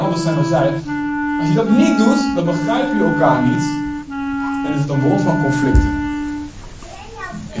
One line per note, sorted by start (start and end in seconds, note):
0.00 0.81 E4
0.84 1.62 D4
1.62 2.42 C#4
2.42 4.04 D4
4.06 4.87 C#4
4.88 6.50 D4